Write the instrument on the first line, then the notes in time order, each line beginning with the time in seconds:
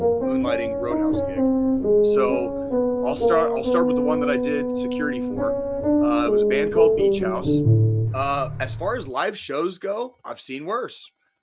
tuba
0.00 A#3
0.20 C4
0.43 C#4
0.89 D#4
1.13 C#4
1.35 C4
1.83 G#3
2.28 C#4
2.70 B3
3.20 A#3
3.64 B3
5.36 C#4
5.83 D4
6.25 G#3
6.74 A3
6.97 G3
7.19 F#3
7.44 D3
7.64 A2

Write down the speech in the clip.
moonlighting Roadhouse gig. So I'll start. I'll start with the one that I did security for. Uh, it was a band called Beach House. Uh, as far as live shows go, I've seen worse.